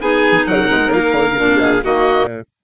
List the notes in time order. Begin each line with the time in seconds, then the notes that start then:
0.00 B3 D#4 G#4 G#5
0.45 F#3 A#4 F#5
0.70 G#3
0.89 A#3 F5
1.37 A#2 D4
1.62 G#4
1.84 D#3 A#3 F#4 D#5